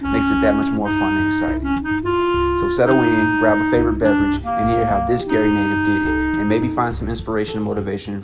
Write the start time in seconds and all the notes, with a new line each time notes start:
0.00 C#4
0.81 D#4
1.60 C#4
1.81 D#4
2.02 F4
2.82 D#4
3.99 D4
4.42 A#3
5.26 D#4